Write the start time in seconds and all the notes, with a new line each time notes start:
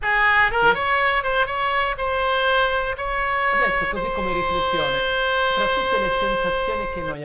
0.01 G#4
0.51 A#4
0.74 C#5
1.23 C5
1.46 C#5
1.97 C5
2.97 C#5
3.95 C5